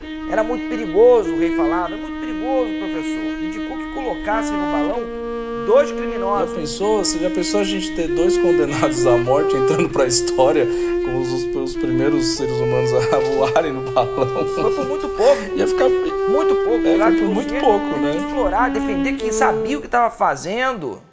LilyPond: \new Staff \with { instrumentName = "viola" } { \time 4/4 \tempo 4 = 97 dis'2 e'4 dis'4~ | dis'2. d'4 | ais2. dis'4~ | dis'4 f'4 dis'8 f'8 g'4 |
f'2. e'4 | a'2 g'2~ | g'4 fis'4 g'4 e'4 | d'2 cis'4 a4 | }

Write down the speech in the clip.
Era muito perigoso, o rei falava. É muito perigoso, professor. Indicou que colocassem no balão dois criminosos. Já pensou? Você já pensou a gente ter dois condenados à morte entrando para a história como os, os, primeiros seres humanos a voarem no balão? Foi por muito pouco. Ia ficar muito pouco. É, foi por muito pouco, né? Implorar, defender que sabia o que estava fazendo.